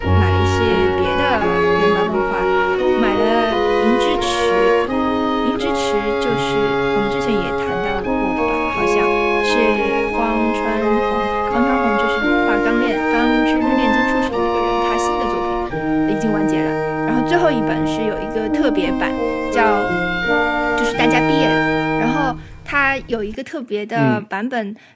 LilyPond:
<<
  \new Staff \with { instrumentName = "oboe" } { \time 4/4 \tempo 4 = 86 ais'4. b'8 cis''4 ais'4 | dis''2 cis''4 dis''4 | f''2. fis''8 gis''8~ | gis''2.~ gis''8 dis''8~ |
dis''8 f''2 g''4 a''8~ | a''8 ais''2 g''4.~ | g''1 | f''2 g''2 | }
  \new Staff \with { instrumentName = "viola" } { \time 4/4 fis'2 gis'4 fis'4~ | fis'4 b'4 ais'4 gis'4~ | gis'1 | cis''4. c''8 ais'8 c''4.~ |
c''8 cis''4 ais'2 c''8~ | c''8 d''2 ais'4.~ | ais'2. c''4~ | c''4 ais'2. | }
  \new Staff \with { instrumentName = "saxophone" } { \time 4/4 cis'1 | dis'4 f'2 dis'4 | cis'2.~ cis'8 dis'8~ | dis'8 f'4 dis'8 cis'8 dis'4 gis'8~ |
gis'4. f'4 dis'4.~ | dis'8 f'2 dis'4.~ | dis'1~ | dis'4 d'4 dis'2 | }
  \new Staff \with { instrumentName = "tuba" } { \time 4/4 fis,4 fis4 f4 fis4 | b8 ais8 gis4 ais4 c'4 | cis'4 cis2 cis'8 c'8 | ais8 gis2.~ gis8~ |
gis8 cis'4 d'4 dis'4 c'8~ | c'8 ais2 dis4.~ | dis4. dis'4 d'8 c'8 ais8 | gis8 f8 ais4 dis2 | }
>>